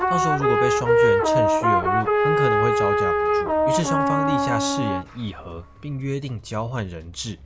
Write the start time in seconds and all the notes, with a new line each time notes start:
0.00 F#4
0.42 G#4
0.85 A#4
1.22 D#4
1.62 F4
1.84 F#4
2.06 G#4
3.46 D#4
3.83 C#4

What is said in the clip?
到时候如果被双巨人趁虚而入，很可能会招架不住。于是双方立下誓言议和，并约定交换人质。